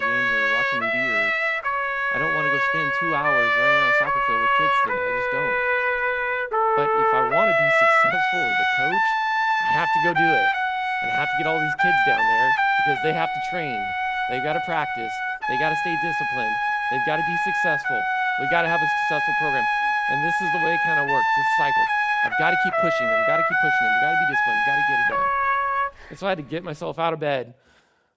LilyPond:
\new Staff \with { instrumentName = "trumpet" } { \time 4/4 \tempo 4 = 74 cis''4 e''4 cis''2 | d''4 cis''4 b'2 | a'4 e''4 fis''4 a''4~ | a''8 g''8 fis''4. g''8 a''8 g''8 |
fis''2. gis''4~ | gis''2 fis''4 gis''4~ | gis''2 a''4 gis''8 fis''8 | e''4 fis''4 gis''4 cis''4 | }